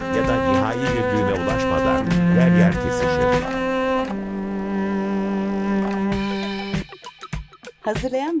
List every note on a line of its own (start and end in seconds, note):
0.00 0.66 C4
0.66 1.35 B3
1.36 2.04 C4
2.05 2.73 F3
2.73 3.42 B3
3.42 4.07 C4
4.07 6.80 G3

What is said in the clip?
ya da nihai bir düğüme ulaşmadan yer yer kesişir. Hazırlayan